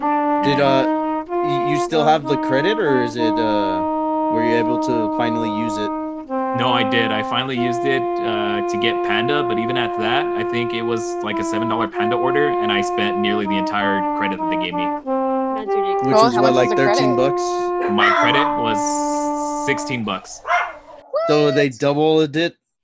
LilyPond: \new Staff \with { instrumentName = "saxophone" } { \time 4/4 \tempo 4 = 96 d'4 dis'4 f'4 ais8 dis'8~ | dis'8 d'8 dis'2.~ | dis'2 c'2 | f'1~ |
f'2 e'4 f'4~ | f'4. dis'8 d'4 dis'8 d'8 | c'4 g'4 f'2~ | f'4 d'2. | }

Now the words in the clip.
did uh you still have the credit, or is it uh were you able to finally use it? No, I did. I finally used it uh, to get Panda, but even at that, I think it was like a seven dollar Panda order, and I spent nearly the entire credit that they gave me. That's ridiculous. Which Oh, was how what, like thirteen credit? bucks. My credit was sixteen bucks. So they doubled it.